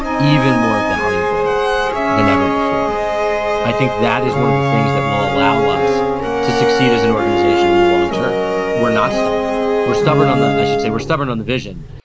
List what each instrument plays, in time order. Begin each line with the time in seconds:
0.00 double bass C4, saxophone D#4, viola D#5, violin G#5
0.95 double bass G#3, saxophone G#4, viola C5
1.44 violin F#5
1.92 double bass C#4, viola C#5, violin E5
2.39 violin D#5
2.87 double bass G#3, viola C5
4.31 double bass C#3, viola C#5, violin F5
5.24 double bass C#4, saxophone C#4, viola G#4
5.75 double bass C4
6.20 double bass A#3, viola A#4, violin F#5
7.15 double bass G#3, viola F4, violin F5
8.10 double bass F#3, viola A#4, violin D#5
9.08 double bass G#3, saxophone C4, viola G#4
10.02 double bass C#3, saxophone G#3, violin F5